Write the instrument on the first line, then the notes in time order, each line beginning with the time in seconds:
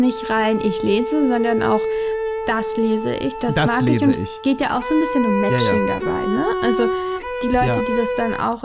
violin
0.00 A4
4.81 B4
6.00 F#4
7.22 B4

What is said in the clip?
nicht rein, ich lese, sondern auch, das lese ich, das, Das mag ich. Und es geht ja auch so ein bisschen um Matching ja. dabei, ne? Also die Leute, Ja. die das dann auch